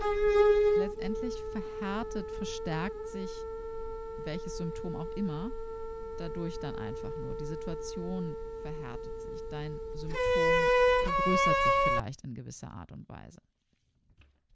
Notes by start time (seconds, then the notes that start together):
0.00 G#4
0.92 A4
10.14 B4
11.07 C#5